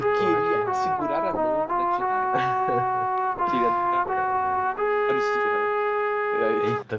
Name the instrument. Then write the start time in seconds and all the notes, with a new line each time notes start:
trombone
0.00 G#4
0.66 F#4
0.99 E4
1.35 D#4
1.68 F4
2.00 F#4
3.38 F4
4.08 F#4
4.77 G#4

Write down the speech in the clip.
a queria Chihaya. segurar a mão da Chihaya. queria dar Caralho. E aí, Eita,